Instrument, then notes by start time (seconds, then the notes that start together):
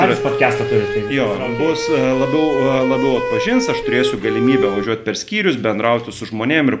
violin
0.00 G#4
1.39 A#4
2.10 B4
2.78 A#4
3.13 B4
3.48 A#4
3.83 G#4
4.22 G4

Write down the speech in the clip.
Ir pats podcastą turite. Tai jo, bus e, labiau, labiau atpažins, aš turėsiu galimybę važiuoti per skyrius, bendrauti su žmonėmis ir